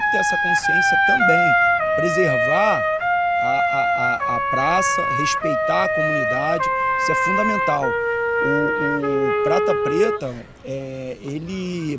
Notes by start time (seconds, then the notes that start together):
0.00 G#5
0.62 G5
1.19 F5
1.79 D#5
2.99 F5
4.19 C#5
5.41 D#5
6.59 C5
7.82 A#4
9.02 G#4